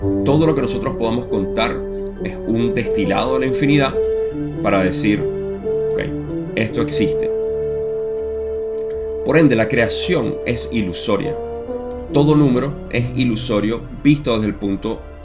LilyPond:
\new Staff \with { instrumentName = "tuba" } { \time 4/4 \tempo 4 = 139 g,4 g4 fis4 g4~ | g4 fis4 g8 a8 b8 a8 | g4 a4 d8 e8 d4 | g4 a4 d8 e8 fis8 d8 |
a1~ | a1~ | a2 ais4 b4 | e4 fis4 b,2 | }